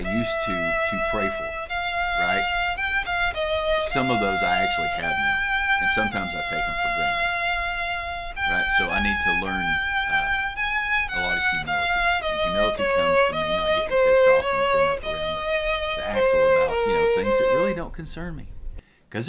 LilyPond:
\new Staff \with { instrumentName = "violin" } { \time 4/4 \tempo 4 = 108 e''2. f''4~ | f''4 g''8 f''8 dis''4 f''4~ | f''4 g''2 f''4~ | f''2. g''4 |
gis''4 g''2 gis''4 | fis''4 f''4 dis''4 cis''4 | dis''4 c''4 cis''4 dis''4~ | dis''4 c''4 ais'4 c''4 | }